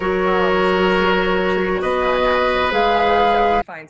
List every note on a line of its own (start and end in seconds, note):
0.00 1.81 F#3
0.00 2.71 F#4
0.00 1.81 A#4
0.00 1.81 C#5
1.81 2.71 B3
1.81 3.62 B4
1.81 2.72 D#5
2.71 3.62 G#3
2.71 3.62 G#4
2.71 3.62 F5